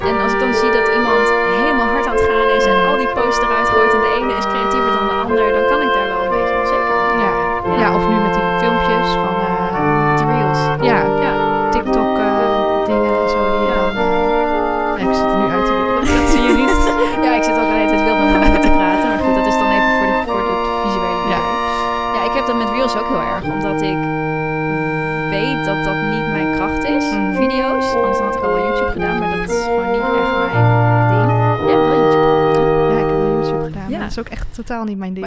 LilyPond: <<
  \new Staff \with { instrumentName = "oboe" } { \time 4/4 \tempo 4 = 57 d''2 c''4 d''4 | dis''4 c''4 d''4~ d''16 c''8.~ | c''4~ c''16 d''8 c''8 ais'4 dis''8.~ | dis''16 f''2 dis''4 f''8.~ |
f''16 g''2 a''4 ais''8.~ | ais''2~ ais''16 g''4.~ g''16~ | g''2. f''8 g''16 gis''16 | f''4.~ f''16 dis''2~ dis''16 | }
  \new Staff \with { instrumentName = "saxophone" } { \time 4/4 ais'2 c''4 ais'4~ | ais'4 c''4. ais'8. a'8.~ | a'2~ a'16 ais'8 a'8 g'8.~ | g'16 c''4 ais'8 gis'8 g'8 c''8 ais'8.~ |
ais'2~ ais'16 c''4 d''8.~ | d''2~ d''16 ais'4.~ ais'16~ | ais'2 c''4. gis'8 | ais'4. gis'8 g'2 | }
  \new Staff \with { instrumentName = "trombone" } { \time 4/4 g'4 f'2. | g'4 f'2.~ | f'4~ f'16 fis'4 d'4 dis'8.~ | dis'4~ dis'16 d'4 dis'8 gis'8 g'8 f'16~ |
f'16 dis'2. f'8.~ | f'2~ f'16 dis'4.~ dis'16~ | dis'1~ | dis'8 c'8 d'4 ais2 | }
  \new Staff \with { instrumentName = "tuba" } { \time 4/4 g8 a8 ais4 a4 ais8 a8 | g4 a4 ais4~ ais16 f8.~ | f4~ f16 d4 g4 c'8 ais16~ | ais16 gis4 ais4 c'4 d'8.~ |
d'16 dis'4 d'4 c'4 ais8.~ | ais2~ ais16 dis4.~ dis16~ | dis4 dis'8 d'8 c'8 ais8 gis8 f8 | ais4 ais,4 dis2 | }
>>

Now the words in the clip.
En als ik dan zie dat iemand helemaal hard aan het gaan is en Mhm. al die posts eruit gooit en de ene is creatiever dan de ander, dan kan ik daar wel een beetje onzeker over Ja. worden. Ja. of nu met die filmpjes van, eh, die reels. ja, Ja, TikTok eh, dingen en zo die je Ja. dan... eh, ja, ik zit er nu uit te beelden, maar dat zie je niet. ja, ik zit ook al tijd wild met mijn handen te praten. Maar goed, dat is dan even voor, de, voor het visuele Ja. idee. Ja. ik heb dat met Reels ook heel erg. Omdat ik weet dat dat niet mijn kracht is, Mhm. video's. Anders dan had ik al wel YouTube gedaan. Maar dat is gewoon niet echt mijn ding. Jij hebt wel YouTube gedaan, hè? Ja, ik heb wel YouTube gedaan, Ja. maar dat is ook echt totaal niet mijn ding.